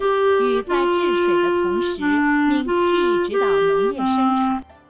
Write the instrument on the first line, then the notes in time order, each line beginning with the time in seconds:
clarinet
0.00 G4
0.66 F4
1.98 D4
2.64 F4
3.30 G4
3.94 C4